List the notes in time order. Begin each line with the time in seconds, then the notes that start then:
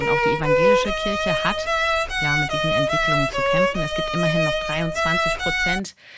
0.00 A#4
0.43 B4
0.84 D#5
1.66 E5
2.09 F#5
2.49 D#5
2.89 E5
3.33 C#5
3.74 D#5
4.95 E5
5.39 F#5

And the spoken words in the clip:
Und auch die evangelische Kirche hat ja mit diesen Entwicklungen zu kämpfen. Es gibt immerhin noch 23 Prozent